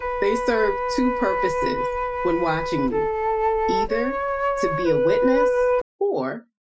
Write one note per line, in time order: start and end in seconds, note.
0.00 2.89 B4
2.91 3.88 A4
3.88 4.84 C#5
4.84 5.81 B4